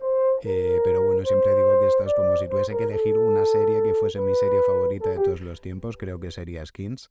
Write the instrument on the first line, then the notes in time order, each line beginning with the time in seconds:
horn
0.00 C5
0.45 A#4
1.24 C5
2.05 D5
2.49 C5
2.71 A#4
2.91 A4
4.14 B4
5.00 A4
5.16 G4